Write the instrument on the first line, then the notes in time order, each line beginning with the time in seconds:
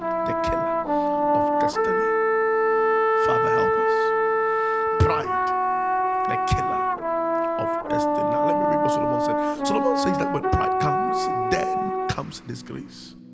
trombone
0.00 E4
0.86 D4
1.75 A4
5.23 F#4
6.97 E4
7.85 D4
9.57 C#4
10.42 F#4